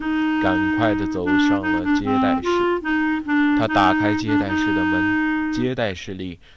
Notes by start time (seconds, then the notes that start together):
0.00 D#4
1.23 D4
1.60 D#4
1.82 D4
2.03 C4
2.42 F4
2.81 D#4
3.25 D4
3.65 D#4
4.24 D4
4.46 D#4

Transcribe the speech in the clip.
赶快的走上了接待室。他打开接待室的门，接待室里。